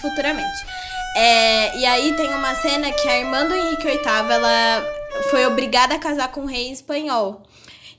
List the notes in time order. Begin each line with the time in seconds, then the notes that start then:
0.00 G5
0.67 F#5
1.89 E5
2.89 D5
3.22 E5
3.85 D5
5.10 C#5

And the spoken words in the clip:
futuramente. É, e aí tem uma cena que a irmã do Henrique VIII, ela foi obrigada a casar com um rei espanhol.